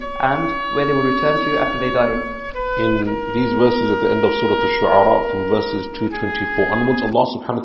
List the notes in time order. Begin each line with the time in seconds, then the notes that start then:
0.00 C#5
2.54 B4
3.06 A#4
6.10 G#4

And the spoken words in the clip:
and where they will return to after they die. In these verses at the end of Surah Al-Shu'ara from verses 224 onwards, Allah subhanahu